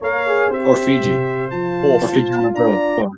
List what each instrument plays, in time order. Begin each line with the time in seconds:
0.00 tuba A#3, horn A#4 C#5, trumpet F5
0.26 horn G#4
0.49 tuba C4, horn G4 C5, trumpet E5
1.02 tuba C3
1.50 tuba F3, horn F4, trumpet A5
2.03 tuba F4
2.54 tuba D4, horn D5, trumpet A#5